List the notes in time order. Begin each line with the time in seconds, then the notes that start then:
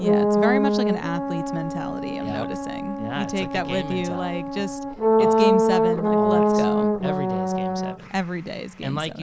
0.00 G#3
0.99 C#4
4.97 A3
5.99 G#3
6.99 F#3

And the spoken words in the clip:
Yeah, it's very much like an athlete's mentality. I'm Yep. noticing. Yeah, you take like that with game you, mentality. like just it's Oh, game seven. Like let's go. Every day is game seven. Every day is game. seven. and like seven.